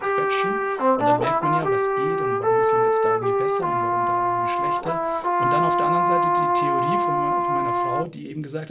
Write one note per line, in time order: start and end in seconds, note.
0.01 0.79 G4
0.79 0.99 C4
0.99 1.19 D4
1.22 1.42 E4
1.42 1.62 F4
1.64 2.42 G4
2.42 3.21 A4
3.21 3.61 G4
3.61 4.82 F4
4.87 5.23 E4
5.23 8.05 F4